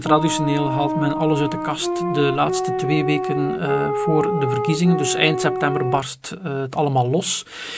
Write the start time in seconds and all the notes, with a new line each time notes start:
0.00 D#4
1.77 F4
2.41 F#4
3.59 G#4
4.79 F#4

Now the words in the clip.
Traditioneel haalt men alles uit de kast de laatste twee weken voor de verkiezingen. Dus eind september barst het allemaal los.